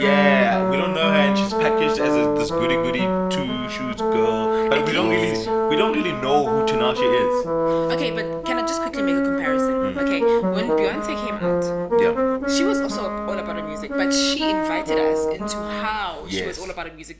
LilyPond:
\new Staff \with { instrumentName = "bassoon" } { \time 4/4 \tempo 4 = 121 g4 fis4 g4 a4 | d4 e4 fis4 gis4 | a2 a,4 a4 | gis4 a4 b4 e4~ |
e4 e'4 cis'4 c'4 | cis'8 ais8 fis8 dis8 gis4 f4 | ais8 c'8 cis'4 gis2 | cis'4 dis'4 dis4 gis4 | }